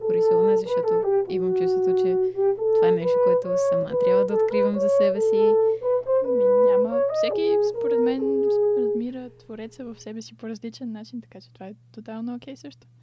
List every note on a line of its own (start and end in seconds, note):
0.00 0.65 A4
0.65 0.83 B4
0.83 1.03 A4
1.03 1.25 G4
1.28 2.34 F#4
2.34 2.55 G4
2.57 3.00 A4
3.00 3.43 B4
3.43 3.86 C#5
3.89 4.29 B4
4.29 4.50 A4
4.50 4.71 B4
4.72 5.14 C#5
5.14 5.79 A4
5.81 6.03 B4
6.05 6.24 C5
6.24 6.88 B4
6.89 7.09 C#5
7.09 7.30 D#5
7.30 7.73 G#4
7.74 8.17 A#4
8.18 9.04 G#4